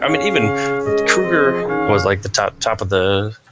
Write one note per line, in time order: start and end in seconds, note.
0.00 0.39 C#4
0.00 1.22 C#4
0.00 1.03 G#4
0.00 0.83 F5
0.39 0.81 C#3
0.85 1.25 G#3
0.85 1.68 D#5
1.03 1.24 A#4
1.22 1.44 F#3
1.22 1.63 C4
1.22 2.07 G#4
1.44 1.64 F3
1.67 1.88 D#3
1.67 2.09 C#4
1.67 2.10 F5
1.89 2.10 C#3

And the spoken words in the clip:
I mean, even Krueger was like the top top of the